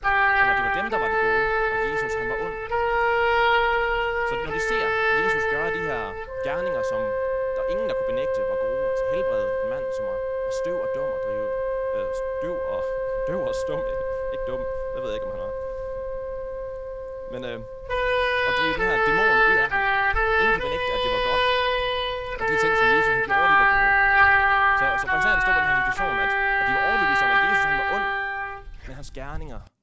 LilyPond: \new Staff \with { instrumentName = "oboe" } { \time 4/4 \tempo 4 = 67 g'4 a'2 ais'4~ | ais'4 a'2 c''4~ | c''1~ | c''1~ |
c''1 | b'4 a'4 g'8 a'8 b'4~ | b'4 a'4 g'2 | fis'4 g'2. | }